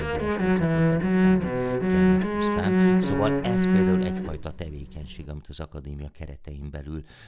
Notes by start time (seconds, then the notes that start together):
0.00 A#3
0.19 G#3
0.39 F#3
0.59 E3
1.02 F#3
1.43 B2
1.80 F#3
2.22 G#3
2.63 F#3
3.03 C#3
3.43 F#3